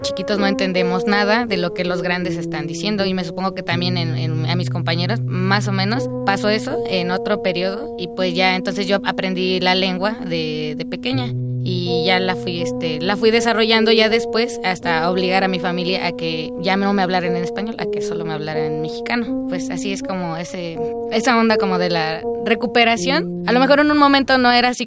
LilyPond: \new Staff \with { instrumentName = "tuba" } { \time 4/4 \tempo 4 = 81 cis'8 c'8 ais4 gis8 fis8 e4 | fis4 b,2. | b4 ais2 b4~ | b2. b,4 |
ais4 b4 ais8 gis8 ais4 | b2.~ b16 ais8. | gis4 ais4 c'4 cis'4 | ais4 a4 ais4 f4 | }